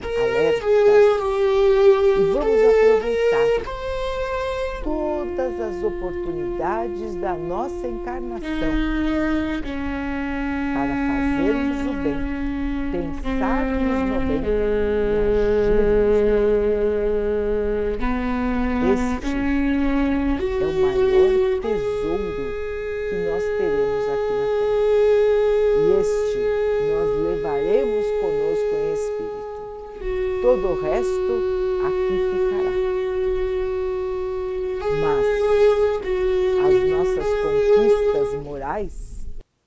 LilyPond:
\new Staff \with { instrumentName = "viola" } { \time 4/4 \tempo 4 = 50 ais'8 gis'8 g'4 a'8 ais'8 c''4 | f'2. dis'4 | cis'2. c'4 | gis2. b4 |
cis'4 fis'4 gis'2~ | gis'1~ | gis'4 fis'2.~ | fis'4 gis'4 fis'4 gis'4 | }